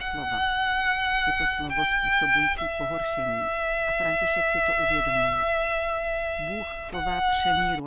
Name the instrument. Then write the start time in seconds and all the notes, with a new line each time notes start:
violin
0.00 F#5
1.69 G5
2.57 E5
6.93 F#5